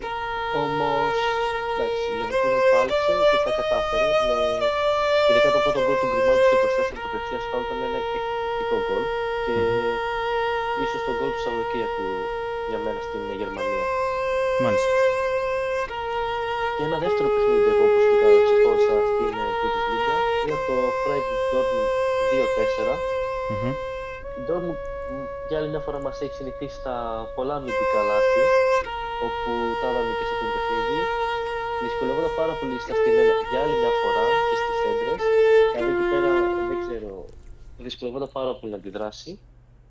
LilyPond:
\new Staff \with { instrumentName = "violin" } { \time 4/4 \tempo 4 = 52 ais'2 c''8 d''8 dis''4 | d''4 c''4 ais'2~ | ais'2.~ ais'8. c''16~ | c''4.~ c''16 ais'4 gis'4~ gis'16~ |
gis'8. ais'4 c''2~ c''16~ | c''4 cis''2. | c''4 ais'2.~ | ais'8 a'8 ais'4. a'8 f'4 | }